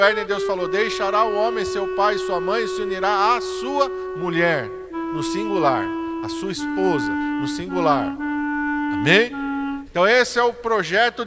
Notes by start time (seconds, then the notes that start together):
0.00 A4
0.28 G4
0.55 F#4
4.90 E4
6.54 D4
7.64 C#4
8.16 D4
9.28 C#4